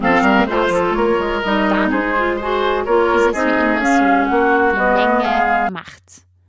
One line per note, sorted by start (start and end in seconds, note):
0.00 0.22 F3
0.00 0.48 C4
0.00 0.22 A4
0.00 0.46 F5
0.22 0.46 G3
0.22 0.45 A#4
0.46 0.69 A3
0.46 1.43 F4
0.46 0.93 C5
0.46 0.73 C5
0.69 0.93 F3
0.69 0.96 A4
0.93 1.18 A#3
0.93 1.90 A#4
0.93 1.41 C#5
1.18 1.42 G#3
1.42 1.91 G3
1.42 2.16 D#4
1.42 1.90 D#5
1.90 2.86 G#3
1.90 2.36 G#4
1.90 2.39 C5
2.16 2.40 F4
2.36 2.87 F#4
2.36 2.85 G#4
2.36 2.83 C5
2.85 3.33 A#3
2.85 3.34 F4
2.85 3.32 A#4
2.85 3.32 C#5
3.32 3.77 C4
3.32 3.80 D#4
3.32 4.27 G#4
3.32 3.80 D#5
3.77 4.25 C#4
3.77 4.75 C#4
3.77 4.25 F5
4.25 4.76 A#3
4.25 4.72 F#5
4.31 5.22 F#4
4.76 5.69 B3
4.76 5.24 B3
4.76 5.24 D#5
5.22 5.69 G#3
5.22 5.69 G#4
5.22 5.69 F5